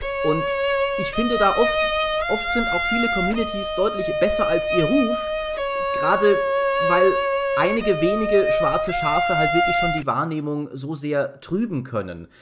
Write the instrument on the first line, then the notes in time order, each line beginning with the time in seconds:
violin
0.02 C#5
1.12 D#5
2.21 F5
3.35 D#5
5.57 C#5
7.80 D#5
8.88 F5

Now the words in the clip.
und ich finde da oft oft sind auch viele Communities deutlich besser als ihr Ruf, gerade weil einige wenige schwarze Schafe halt wirklich schon die Wahrnehmung so sehr trüben können.